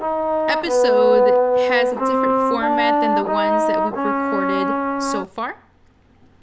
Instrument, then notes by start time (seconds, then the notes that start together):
trombone
0.00 D#4
0.65 B3
1.98 C4
2.59 D4
3.26 D#4
3.94 C#4